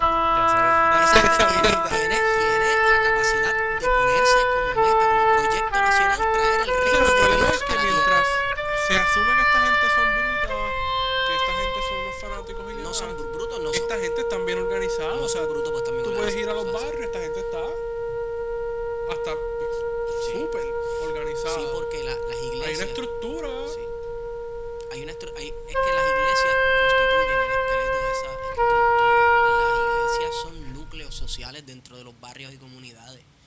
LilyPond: \new Staff \with { instrumentName = "oboe" } { \time 4/4 \tempo 4 = 63 e'2 a'2 | b'4 a'4 g'8 a'8 b'4 | cis''4 d''2 c''4~ | c''4 ais'2.~ |
ais'1~ | ais'1~ | ais'2. c''4~ | c''2 ais'2 | }